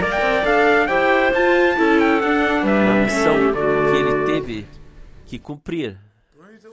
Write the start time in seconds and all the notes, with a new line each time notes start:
0.00 A#3 A#4 D5
0.11 G5
0.21 C4
0.43 D4 A4 F5
0.87 E4 G4 C5 G5
1.33 F4 A5
1.76 C#4 E4 A4
1.99 G5
2.20 D4 F#5
2.62 G3 B4 E5
3.09 A3 C#4 A4
3.32 G4
3.52 D3 A3 F#4 D5